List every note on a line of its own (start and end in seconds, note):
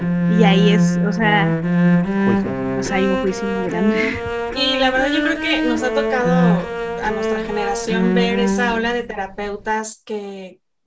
0.00 1.21 F3
1.21 1.63 E3
1.63 2.04 F3
2.04 2.43 G3
2.43 2.84 C3
2.88 3.27 C4
3.27 3.69 A#3
3.70 4.11 A3
4.11 4.53 A#3
4.53 4.95 C4
4.97 5.36 D4
5.36 5.77 D#4
5.78 6.20 A3
6.24 6.60 F3
6.60 7.02 A#3
7.06 7.45 A3
7.45 7.87 A#3
7.89 8.28 F#3
8.28 8.70 G3